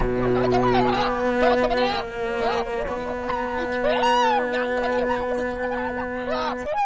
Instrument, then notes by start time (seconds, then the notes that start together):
cello
0.00 B2
0.96 B3
1.90 A#3
2.87 B3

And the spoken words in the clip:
你这老家伙干啥啊？找我怎么的？啊！你你你去你娘的吧你！孩子，啊救